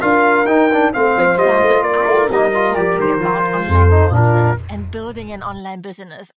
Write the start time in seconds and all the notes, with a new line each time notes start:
0.00 D4 F4 A#4 F5
0.44 D#4 G5
0.72 D4
0.93 A3 C4 C5 F5
1.16 F3
1.37 G3 F4 D#5
1.61 A3
1.82 A#3 A#4 D5
2.06 A3
2.30 G3 D#4 D#5
2.54 F4
2.75 F3 G4 D5
2.99 D#3 C5
3.19 F3 F4
3.67 F2 A4
3.90 D#4
4.10 A#2 D4 F4 A#4